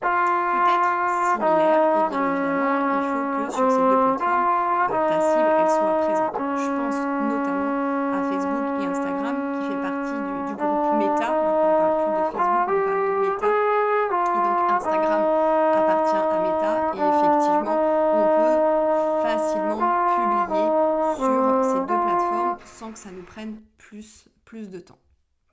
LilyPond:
\new Staff \with { instrumentName = "trombone" } { \time 4/4 \tempo 4 = 85 f'2 dis'4 cis'4~ | cis'4 c'4 f'4 dis'4~ | dis'4 cis'2.~ | cis'2. d'4 |
dis'4. f'8 g'4 gis'4 | f'4 dis'2. | d'4 dis'2. | f'4 dis'4 c'4 f'4 | }